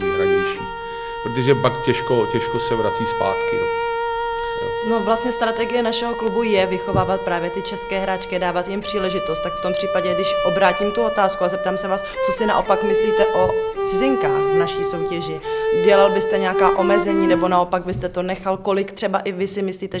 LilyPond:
\new Staff \with { instrumentName = "violin" } { \time 4/4 \tempo 4 = 109 g'4 ais'2.~ | ais'1~ | ais'1~ | ais'1 |
d''1~ | d''2 c''8 ais'8 a'4~ | a'4 g'2. | a'2 g'8 f'8 e'4 | }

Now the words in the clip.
vyhranější. Protože pak těžko, těžko se vrací zpátky. No. No vlastně strategie našeho klubu je vychovávat právě ty české hráčky, dávat jim příležitost. Tak v tom případě, když obrátím tu otázku a zeptám se vás, co si naopak myslíte o cizinkách v naší soutěži. Dělal byste nějaká omezení nebo naopak byste to nechal, kolik třeba i vy si myslíte,